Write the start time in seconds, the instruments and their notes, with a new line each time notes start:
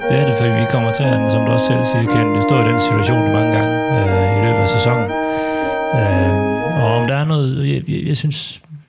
0.00 tuba A#3, trombone A#4, horn C#5, trumpet G5
1.00 tuba C4, trombone D#4, horn C5, trumpet G#5
2.03 tuba D4, trombone F4, horn A#4, trumpet F5
3.04 tuba D#4, trombone D#4, trumpet G5
4.06 tuba A#3, trombone D4, trumpet F5
5.07 trombone D#4, tuba D#4, trumpet G5
5.62 tuba C#4
6.09 tuba C4, horn G#4, trumpet G#5
6.60 tuba A#3, horn A#4